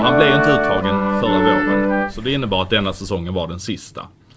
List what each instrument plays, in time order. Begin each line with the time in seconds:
0.00 bassoon D3, clarinet A3, oboe F#4, flute D5
0.81 bassoon G3, clarinet G3, oboe D4, flute B4
1.22 bassoon F#3, clarinet D4, oboe A4, flute A4
1.65 bassoon G3, flute B4
1.89 oboe G4